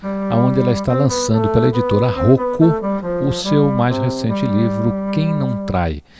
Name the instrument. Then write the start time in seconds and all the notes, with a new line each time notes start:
bassoon
0.02 G3
0.87 C4
1.07 B3
1.32 A3
1.72 B3
2.14 C4
2.36 B3
2.60 A3
2.81 G3
3.01 F3
3.43 G3
3.87 C3
4.27 G3